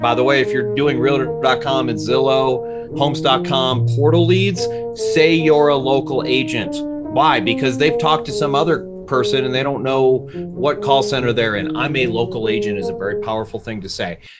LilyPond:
\new Staff \with { instrumentName = "tuba" } { \time 4/4 \tempo 4 = 145 dis'4 gis4 dis4 ais4 | dis4 a4 ais4 dis4 | f4 ais,2 ais4 | a4 ais4 dis4 dis'4 |
d'4 dis'4 c'4 ais4 | gis4 fis4 gis4 cis4~ | cis4 f8 fis8 gis4 cis4 | dis4 f8 fis8 gis4 ais8 gis8 | }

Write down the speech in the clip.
By the way, if you're doing realtor.com and Zillow, homes.com portal leads, say you're a local agent. Why? Because they've talked to some other person and they don't know what call center they're in. I'm a local agent is a very powerful thing to say.